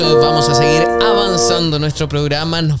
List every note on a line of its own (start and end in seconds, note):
0.00 1.62 A#3
0.00 1.62 F4
0.00 1.64 D5